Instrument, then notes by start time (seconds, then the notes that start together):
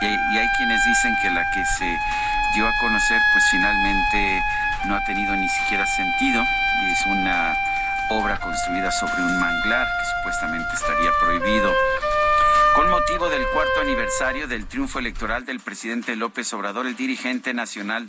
oboe
0.00 G5
1.80 G#5
4.79 G5
8.39 F5
10.81 D5
11.39 C5
12.01 D5
13.20 C5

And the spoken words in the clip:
hay, quienes dicen que la que se dio a conocer pues finalmente no ha tenido ni siquiera sentido. Es una obra construida sobre un manglar que supuestamente estaría prohibido. Con motivo del cuarto aniversario del triunfo electoral del presidente López Obrador, el dirigente nacional